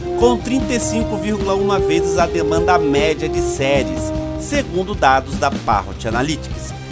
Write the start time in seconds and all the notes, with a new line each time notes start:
0.00 F4
0.40 D#4
1.33 G4
2.23 G#4
3.17 F4
3.59 D#4